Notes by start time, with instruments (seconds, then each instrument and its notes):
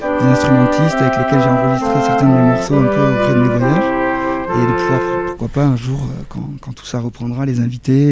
0.00 bassoon B3, clarinet D4, oboe G4, flute D5
0.89 bassoon C4, clarinet C4, flute E5
1.30 bassoon B3
1.79 bassoon A3, oboe C5, flute F5
2.21 bassoon F3, oboe A4, flute E5
2.67 bassoon G3, clarinet G4, oboe B4, flute D5
3.14 clarinet F4
3.58 bassoon C3, clarinet E4, oboe G4, flute C5
4.46 bassoon F3, clarinet F4, oboe A4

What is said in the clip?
des instrumentistes avec lesquels j'ai enregistré certains de mes morceaux un peu au gré de mes voyages. et de pouvoir, pourquoi pas, un jour, euh, quand, quand tout ça reprendra, les inviter,